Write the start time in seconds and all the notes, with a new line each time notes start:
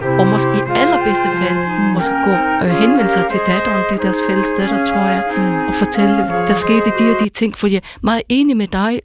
0.00 C3 E4 G4 C5
0.65 G#3 F4 C5 F5
0.99 G5
1.31 F3 G#5
1.65 D#4
1.98 A#3 C#4 A#4 G5
2.30 C4 D#4
2.65 C#4 F4 G#4 F5
2.97 G4 A#4
3.29 G#3 G#4 C5 D#5
3.95 D#4 G#4 C5
4.59 C#4
4.67 F5
5.25 C4 D#4 G#5
5.93 C#4 F5
6.26 F3 G#4 C#5
6.59 G#3 C5 D#5
6.91 F#4